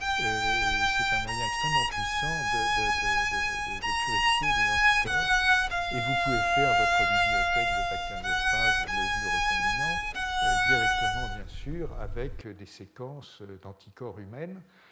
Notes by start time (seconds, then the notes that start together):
0.00 G5
1.27 A#5
1.91 G#5
3.81 A#5
4.42 G#5
5.06 F#5
5.70 F5
8.22 F#5
8.87 G#5
10.14 F#5